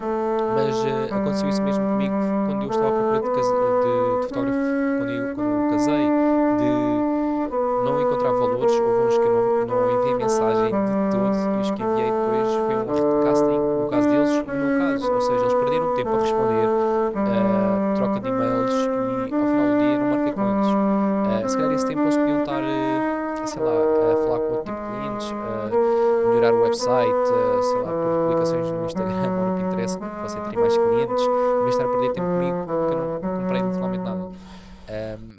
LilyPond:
\new Staff \with { instrumentName = "bassoon" } { \time 4/4 \tempo 4 = 56 a4 g4. a8 b4 | cis'4 d'2 b4 | ais4 b8 a8 g4 a4 | d4 d'8 cis'8 b4 a4 |
g4 c'4 d'4 g4 | c'8 d'8 dis'4 dis4 gis4 | ais4 b4 e4 fis4 | gis8 ais8 b4 f8 e8 fis4 | }